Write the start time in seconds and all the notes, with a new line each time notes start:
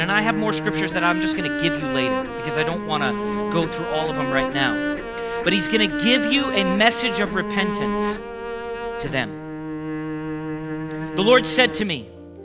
0.00 D#3
0.90 D#4
1.37 D4
1.80 C4
2.25 A#3
2.71 G#3
3.64 A#3
4.08 C4
4.52 D4
5.00 A#3
5.45 D#4
5.90 D4
6.34 C4
6.79 A#3
7.29 G#3
8.15 A#3
9.08 D#3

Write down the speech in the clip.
And I have more scriptures that I'm just going to give you later because I don't want to go through all of them right now. But he's going to give you a message of repentance to them. The Lord said to me,